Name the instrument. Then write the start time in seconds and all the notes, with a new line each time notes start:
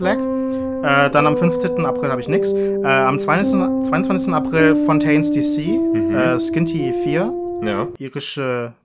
tuba
0.01 C4
1.15 B3
2.26 G3
3.40 C4
4.56 D4
5.64 E4
6.78 F4